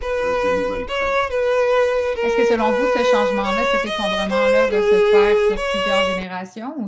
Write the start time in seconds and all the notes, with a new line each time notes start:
0.01 B4
0.88 C#5
1.30 B4
2.15 A#4
2.58 B4
3.43 C#5
3.86 D#5
4.29 C5
4.70 G#4
5.56 C#5